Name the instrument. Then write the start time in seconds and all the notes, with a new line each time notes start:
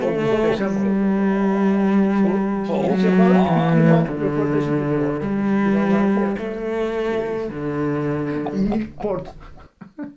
cello
0.00 A3
0.57 G3
2.88 F#3
3.47 E3
4.08 D3
5.20 G3
6.38 A3
7.49 D3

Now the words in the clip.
o Sonunda muhteşem o. konuşacağız onu. Aa, lütfen. Bu O- Yeni Şafak'ın süt liman ya. röportajı gibi o. Süt liman vardı ya. şey, Milkport